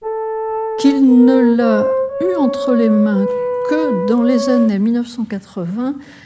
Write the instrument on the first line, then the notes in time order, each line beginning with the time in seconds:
horn
0.01 A4
1.07 A#4
1.58 C5
2.08 C#5
3.13 B4
4.16 C#5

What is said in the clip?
qu'il ne l'a eu entre les mains que dans les années 1980